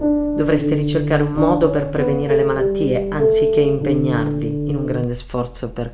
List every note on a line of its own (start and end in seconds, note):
0.00 0.58 D4
0.58 1.34 D3
1.36 1.64 D4
1.64 1.95 C#4
1.97 2.26 B3
2.26 2.55 A3
2.55 3.17 G3
3.17 3.78 A3
3.80 5.03 D3